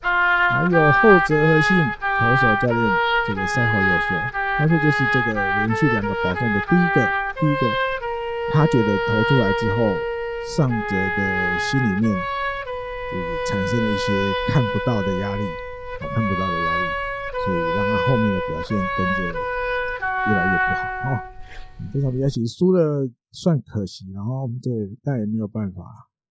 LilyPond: \new Staff \with { instrumentName = "oboe" } { \time 4/4 \tempo 4 = 90 f'4 g'4 gis'4 g'4 | ais'4 gis'4. g'8 gis'4 | g'8 a'8 ais'8 gis'8 g'4 c''4 | ais'1 |
gis'2 cis''4 b'4~ | b'1 | cis''2 b'2 | cis''4 b'4 fis'2 | }